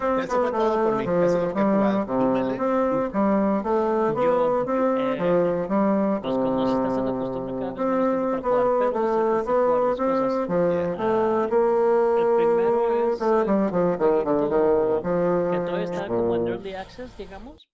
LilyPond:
\new Staff \with { instrumentName = "bassoon" } { \time 4/4 \tempo 4 = 116 c'8 b8 a4 f4 g4 | c4 c'4 g4 a4 | b4 c'4 f4 g4 | c2. c'4~ |
c'16 b4 a4 b4 c'8.~ | c'16 f4 a4 ais4.~ ais16~ | ais4. a8 g8 f8 dis8 d8 | dis4 f2 ais,4 | }